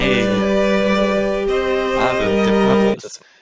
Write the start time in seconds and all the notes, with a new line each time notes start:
0.00 G3 G4 B4 D5
1.47 C4 C5 D#5
2.23 G3 A#4